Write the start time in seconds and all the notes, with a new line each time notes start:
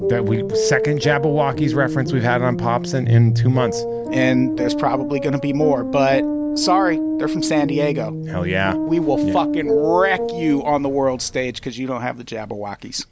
0.00 G3
0.49 A3
1.02 A#3
1.53 D#3
2.05 F3
3.03 A#2
3.55 A#3
4.05 D#4
4.57 D4
5.08 C#4
5.59 C4
6.10 D4
6.61 D#4
7.61 D#3
8.64 D#4
9.11 D4
9.65 A3
10.16 A#3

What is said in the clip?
That we second Jabbawockeez reference we've had on Pops in, in two months. And there's probably going to be more. But sorry, they're from San Diego. Hell yeah. We will fucking wreck you on the world stage because you don't have the Jabbawockeez.